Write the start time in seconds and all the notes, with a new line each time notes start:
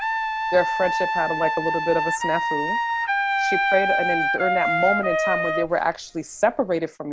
0.00 A5
2.20 A#5
3.07 G5
4.39 F5
5.02 D#5